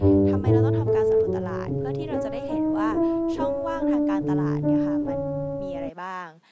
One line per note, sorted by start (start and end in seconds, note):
0.00 0.41 G2
0.45 0.85 A2
0.85 1.25 A3
1.25 1.67 F#3
1.67 2.09 C#3
2.11 2.49 C#4
2.49 2.90 D#4
2.94 3.36 E4
3.39 3.79 C#4
3.79 4.21 D4
4.21 4.62 D3
4.62 5.04 D4
5.05 5.89 C#4